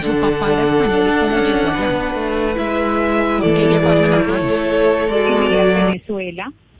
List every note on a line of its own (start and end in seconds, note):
0.00 0.85 D3
0.00 2.54 D4
0.00 1.71 A4
0.00 2.57 F#5
0.87 1.29 D4
1.32 1.74 C#4
1.72 2.14 B3
1.72 3.41 B4
2.14 2.56 A3
2.54 3.42 G#3
2.54 5.08 E4
2.54 3.40 E5
3.40 4.25 E3
3.40 3.82 A4
3.40 4.25 D5
3.82 4.24 G#4
4.24 5.08 A3
4.24 5.93 A4
4.24 5.09 C#5
5.08 5.50 G#3
5.08 5.93 F#4
5.08 5.93 D5
5.50 5.92 F#3